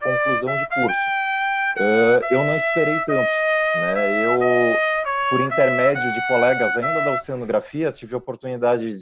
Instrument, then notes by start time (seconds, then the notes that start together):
trumpet
0.00 D5
0.46 E5
0.70 F5
0.88 G5
1.75 F#5
2.21 E5
3.08 D#5
3.95 E5
4.40 D#5
5.04 C#5
5.50 E5
5.94 F#5
6.81 E5